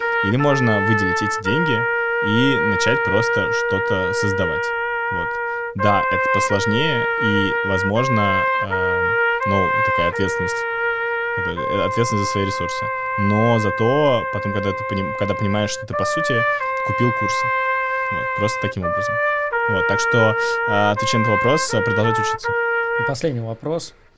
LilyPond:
\new Staff \with { instrumentName = "trumpet" } { \time 4/4 \tempo 4 = 83 ais'8 a'4. ais'2~ | ais'1 | c''4 ais'2 c''4 | ais'4 c''4 ais'2 |
c''1~ | c''2 d''4 c''4~ | c''2 d''4 ais'4~ | ais'4 c''4 ais'8 a'8 ais'4 | }